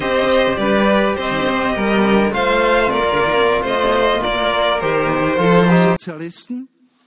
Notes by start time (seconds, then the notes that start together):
0.00 C4 G4 C5 D#5
0.56 G3 B4 D5
1.15 C4 C5 D#5
1.74 G3 A#4
2.30 A3 F4 C5 F5
2.89 A#4 D5
3.03 A#3
3.62 A3 C5 D#5
4.22 A#3 A#4 D5
4.80 D#3 G4 C5
5.36 F3 F4 A4
5.68 D#4 G4